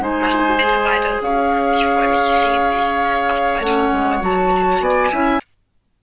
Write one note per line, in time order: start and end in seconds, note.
0.00 1.20 G#3
0.00 0.60 D#4
0.00 1.22 C5
0.00 1.22 G#5
0.61 3.61 G#4
1.20 3.60 C#4
1.20 4.82 C#5
1.20 3.62 F5
3.60 3.90 A3
3.60 4.20 C#4
3.60 4.22 F#5
3.92 4.21 G#3
4.20 4.80 F#3
4.20 5.10 F#4
4.20 4.82 A5
4.80 5.10 B3
4.80 5.11 D5
4.80 5.40 G#5
5.11 5.40 C#4
5.11 5.40 E4
5.11 5.40 E5